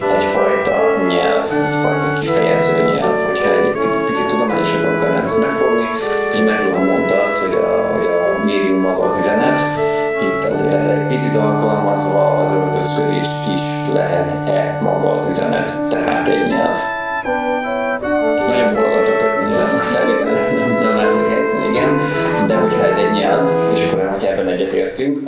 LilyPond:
<<
  \new Staff \with { instrumentName = "trumpet" } { \time 4/4 \tempo 4 = 80 e''2 fis''4 e''4 | d''4 cis''4 b'4 cis''4 | d''4 e''4 cis''2 | d''4 e''4 fis''2~ |
fis''1~ | fis''4. g''8 a''4 g''4 | fis''4 e''4 d''4 e''4 | c''4 b'4 a'4 gis'4 | }
  \new Staff \with { instrumentName = "horn" } { \time 4/4 b'4 a'2~ a'8 gis'8 | fis'4 e'8 fis'8 gis'4 a'4~ | a'4 b'4 a'2~ | a'1~ |
a'1~ | a'2. b'8 cis''8 | d''4 cis''4 d''8 c''8 b'4~ | b'8 a'4 gis'8 a'4 e'4 | }
  \new Staff \with { instrumentName = "trombone" } { \time 4/4 d'8 g'8 cis'4 d'8 cis'8 b4 | a8 b8 cis'8 d'8 e'2 | fis'4 e'2. | d'4. cis'8 d'2~ |
d'1~ | d'2 e'4 d'8 e'8 | fis'16 a16 d'8 a'2 e'4~ | e'4 f'8 e'16 d'16 c'16 b16 a8 b4 | }
  \new Staff \with { instrumentName = "tuba" } { \time 4/4 g4 a4 d4 e4 | fis8 gis8 a4 e4 a4 | gis8 fis8 gis4 a4 g4 | fis8 d8 a4 d2~ |
d1~ | d4 d'4 cis'4 b4 | d'8 g8 a4 fis4 gis4 | a4 d8 e8 f4 e4 | }
>>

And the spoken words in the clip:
egyfajta nyelv, egyfajta kifejező nyelv, hogyha egyébként egy picit tudományosan akarnám ezt megfogni. Ugye Megluhan mondta azt, hogy a, hogy a médium maga az üzenet, itt azért egy picit alkalmazva az öltözködés is lehet-e maga az üzenet, tehát egy nyelv. Nagyon bólogatok közben, nyilván felvétel nem, nem, látszik helyszínen, igen, de hogyha ez egy nyelv, és akkor hogyha ebben egyetértünk,